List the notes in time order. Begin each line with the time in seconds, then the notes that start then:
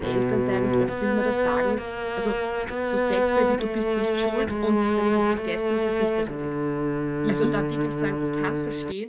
0.02 B2
0.88 B3
1.77 A#3
2.69 B3
3.58 A3
4.48 G#3
5.37 A3
6.27 D3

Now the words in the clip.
Elternteil und oft will man das sagen. Also so Sätze wie du bist nicht schuld und dann ist es gegessen, es ist nicht erledigt. Also mhm. Also da wirklich sagen, ich kann verstehen,